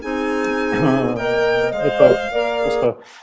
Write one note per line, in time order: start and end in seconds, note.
0.00 1.18 C4
0.00 1.15 D#4
0.00 1.15 G#4
0.00 1.15 G#5
1.15 1.71 A#3
1.15 1.72 A#4
1.15 2.32 D#5
1.15 1.72 G5
1.71 2.29 G#3
1.71 2.31 C5
1.71 2.86 F5
2.31 2.86 A#3
2.31 2.60 A#4
2.31 2.86 D5
2.60 2.86 G#4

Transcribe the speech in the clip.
э,– это просто